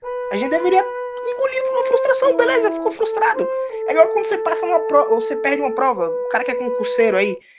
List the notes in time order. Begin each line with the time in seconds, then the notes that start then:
0.02 B4
1.52 C5
2.22 E4
2.96 A4
3.33 C5
3.70 A4
5.93 B4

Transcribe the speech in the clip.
A gente deveria engolir uma frustração, beleza, ficou frustrado. É igual quando você passa uma prova, ou você perde uma prova, o cara que é concurseiro aí,